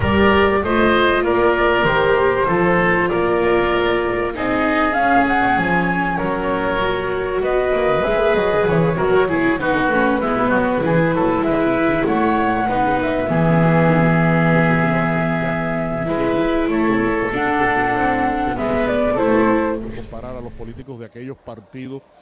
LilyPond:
<<
  \new Staff \with { instrumentName = "flute" } { \time 4/4 \tempo 4 = 97 d''4 dis''4 d''4 c''4~ | c''4 d''2 dis''4 | f''8 fis''8 gis''4 cis''2 | dis''4 e''8 dis''8 cis''4. b'8~ |
b'2~ b'8 e''4 fis''8~ | fis''4 e''2.~ | e''2. cis''4 | fis''2 e''8 d''8 c''4 | }
  \new Staff \with { instrumentName = "oboe" } { \time 4/4 ais'4 c''4 ais'2 | a'4 ais'2 gis'4~ | gis'2 ais'2 | b'2~ b'8 ais'8 gis'8 fis'8~ |
fis'8 e'8 fis'8 gis'8 a'8 b'4 cis''8~ | cis''8 b'4 gis'2~ gis'8~ | gis'2 b'4 a'4~ | a'2 b'4 a'4 | }
  \new Staff \with { instrumentName = "viola" } { \time 4/4 g'4 f'2 g'4 | f'2. dis'4 | cis'2. fis'4~ | fis'4 gis'4. fis'8 e'8 dis'8 |
cis'8 b4 e'2~ e'8~ | e'8 dis'4 b2~ b8~ | b2 e'2 | d'2 b4 e'4 | }
  \new Staff \with { instrumentName = "double bass" } { \time 4/4 g4 a4 ais4 dis4 | f4 ais2 c'4 | cis'4 f4 fis2 | b8 ais8 gis8 fis8 e8 fis4 b8 |
a8 gis8 fis8 e8 fis8 gis4 a8~ | a8 b4 e2~ e8~ | e2 gis4 a4 | d'4 c'4 gis4 a4 | }
>>